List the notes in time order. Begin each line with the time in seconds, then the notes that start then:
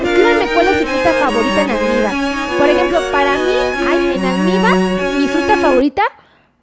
0.00 D4 F4 A#4 F5
0.43 D#4 G5
0.65 D4
0.83 C4 G#5
0.89 C5
1.07 A#3
1.26 G#3 C#5 A#5
1.48 G3
1.67 G#3 C5 G#5
2.08 C#4 C#5
2.30 D#4
2.48 B3 F4
2.91 A#3 F#4 F#5
3.12 G#5
3.32 B3 D#5
3.73 C#4 F4 C#5
4.14 F#3 F#4 A#5
4.98 C#4 G#5
5.40 F4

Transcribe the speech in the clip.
Escríbanme cuál es su fruta favorita en almíbar. Por ejemplo, para mí, hay en almíbar, mi fruta favorita,